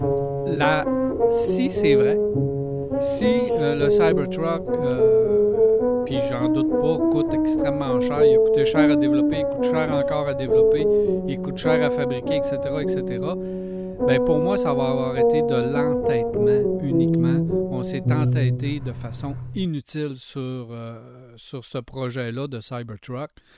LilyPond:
\new Staff \with { instrumentName = "tuba" } { \time 4/4 \tempo 4 = 103 cis4 cis'8 c'8 ais8 fis8 gis4 | cis4 cis'8 b8 ais8 gis8 fis4 | b8 a8 gis8 a8 b8 cis'8 dis'8 b8 | e'8 dis'8 cis'8 b8 a4 d'4 |
cis'8 b8 cis'4 a8 gis8 fis4 | b4 cis'4 fis2 | b2 ais4 b8 ais8 | gis8 fis8 e4 fis4 b,4 | }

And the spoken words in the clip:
la, si c'est vrai, si euh, le Cybertruck, euh, puis j'en doute pas, coûte extrêmement cher, il a coûté cher à développer, il coûte cher encore à développer, il coûte cher à fabriquer, etc., etc., ben pour moi, ça va avoir été de l'entêtement uniquement. On s'est entêté de façon inutile sur, euh, sur ce projet-là de Cybertruck,